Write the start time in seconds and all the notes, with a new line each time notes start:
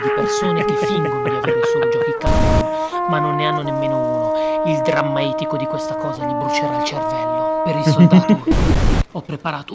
0.00 G#4
1.45 A#4
2.20 D#4
2.91 F4
3.63 D#4
6.18 D4
6.94 D#4